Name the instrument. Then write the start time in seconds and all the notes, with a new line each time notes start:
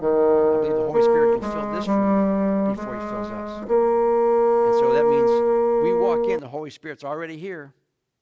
bassoon
0.00 D#3
0.91 A#3
1.41 G#3
1.86 G3
2.75 G#3
3.67 A#3